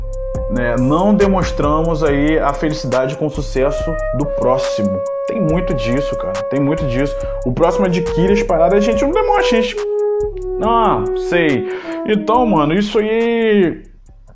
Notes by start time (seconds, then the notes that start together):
0.00 C5
3.61 D#5
4.22 C#5
7.59 B4
7.88 A#4
8.50 C#5
9.11 B4
9.72 G#4
10.32 F#4
11.83 E4
12.14 D#4